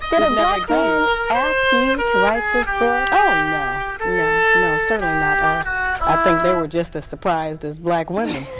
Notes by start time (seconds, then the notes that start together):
0.00 D#5
0.67 A#4
1.34 C5
1.98 A#4
2.33 G#4
2.65 G4
3.99 A4
4.99 G4
5.64 F#4
6.00 E4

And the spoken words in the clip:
Did We've a black examined. man ask you to write this book? Oh, no, no, no, certainly not. Uh, I think they were just as surprised as black women.